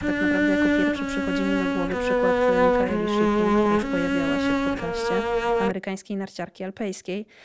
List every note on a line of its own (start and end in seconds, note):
0.01 0.95 D4
0.95 1.90 C#4
1.92 2.87 B3
2.88 3.82 G#3
3.82 4.77 C#4
4.77 5.71 A#3